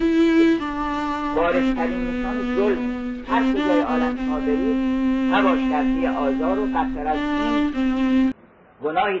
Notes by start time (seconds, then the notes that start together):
0.00 E4
0.59 D4
1.50 C4
1.76 B3
3.28 C4
3.56 D4
3.86 B3
4.16 C4
7.13 D4
7.73 C4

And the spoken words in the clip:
که بارسترین نشانش ظلمه. هر کجای عالم شما برید نباش در پی آزار و بدتر از این گناهی